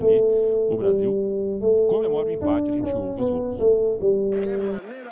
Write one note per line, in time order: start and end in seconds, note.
0.00 0.80 A3
0.80 1.60 G3
1.60 2.40 A3
2.41 2.81 D4
2.83 3.18 C#4
3.18 3.58 B3
3.59 3.99 A3
4.00 4.79 G3